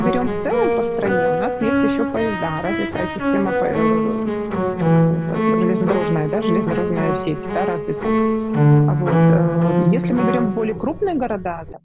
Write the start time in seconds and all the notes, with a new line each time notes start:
0.00 F#3
0.25 G#3
0.51 A#3
1.07 B3
1.61 C#4
2.17 D#4
2.65 E4
2.94 D#4
3.19 C#4
3.46 B3
3.74 A3
4.26 G#3
4.54 F#3
4.80 E3
5.34 A3
5.90 G#3
6.41 A3
6.70 G#3
6.96 F#3
7.48 G#3
8.04 A3
8.54 D3
9.10 E3
9.62 F3
10.16 F#3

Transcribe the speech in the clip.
берем в целом по стране, у нас есть еще поезда, развитая система э, железнодорожная, да, железнодорожная сеть, да, развита. Вот. Э, если мы берем более крупные города, там,